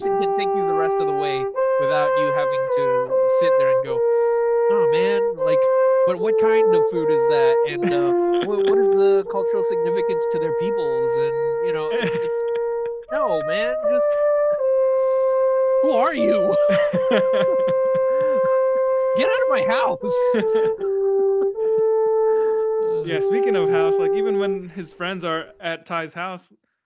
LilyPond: \new Staff \with { instrumentName = "horn" } { \time 4/4 \tempo 4 = 78 g'2 c''4. b'8 | c''4 ais'2 c''4 | a'4 ais'4 f'4 g'4 | ais'1~ |
ais'4 dis''4 d''4 c''4~ | c''4 d''4 c''2~ | c''2 b'8 a'8 g'4 | a'2 g'2 | }